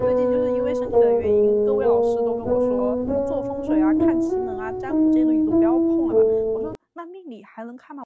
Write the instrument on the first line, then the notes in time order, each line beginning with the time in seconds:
tuba
0.00 B3
0.92 A#3
1.22 G#3
1.81 A#3
2.45 B3
3.07 C#4
3.67 D#4
3.99 E4
4.29 F#4
4.89 D#4
5.50 E4
6.10 A3